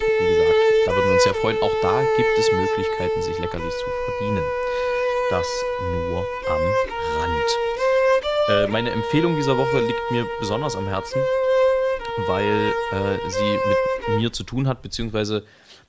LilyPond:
\new Staff \with { instrumentName = "violin" } { \time 4/4 \tempo 4 = 135 a'2 b'4 a'4~ | a'1 | b'1~ | b'2~ b'8 c''4 ais'8~ |
ais'4. c''4 d''4 ais'8~ | ais'1~ | ais'4 c''2 ais'4~ | ais'2 c''4. ais'8 | }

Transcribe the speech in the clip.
wie gesagt, da würden wir uns sehr freuen. Auch da gibt es Möglichkeiten, sich Leckerlis zu verdienen. Das nur am Rand. Äh, meine Empfehlung dieser Woche liegt mir besonders am Herzen, weil äh, sie mit mir zu tun hat, beziehungsweise